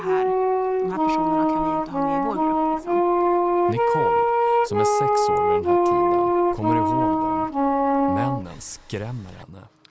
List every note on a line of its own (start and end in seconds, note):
0.00 0.92 F#4
0.92 1.85 D#4
1.88 2.33 C#4
2.33 2.80 D#4
2.82 3.73 F4
3.73 4.67 A#4
4.69 5.60 G#4
5.60 6.54 F4
6.58 7.49 D#4
7.49 8.43 C#4